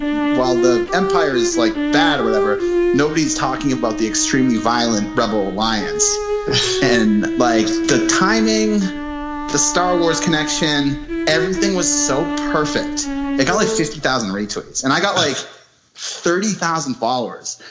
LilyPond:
\new Staff \with { instrumentName = "viola" } { \time 4/4 \tempo 4 = 138 d'4 f'4 g'4 f'8 e'8 | d'4 g'4 f'4 dis'4~ | dis'1~ | dis'4~ dis'16 gis'2 fis'8.~ |
fis'16 e'2.~ e'8.~ | e'16 d'2.~ d'8.~ | d'4. e'8 fis'8 e'8 d'4~ | d'2 cis'4 a4 | }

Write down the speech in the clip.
while the Empire is like bad or whatever, nobody's talking about the extremely violent Rebel Alliance." and like the timing, the Star Wars connection, everything was so perfect. It got like fifty thousand retweets, and I got like thirty thousand followers.